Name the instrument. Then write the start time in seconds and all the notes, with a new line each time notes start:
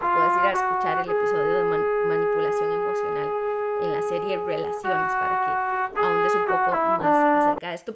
trombone
0.01 F4
0.53 F#4
1.07 G#4
4.83 F#4
5.96 G#4
6.47 F#4
6.72 E4
7.02 D4